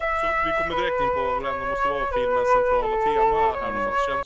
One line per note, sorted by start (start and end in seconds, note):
0.00 0.70 E5
0.70 1.41 B4
1.41 2.11 C#5
2.11 2.81 B4
2.81 3.52 A4
3.53 4.23 C#5